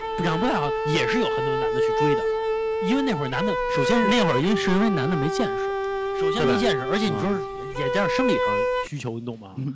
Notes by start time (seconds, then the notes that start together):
0.00 A4
3.31 B4
4.44 G4
7.74 B4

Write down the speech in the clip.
长得不太好，也是有很多男的去追的，因为那会儿男的首先是那会儿因是因为男的没见识，首先没见识，而且你说是也加上生理上需求，你懂吗？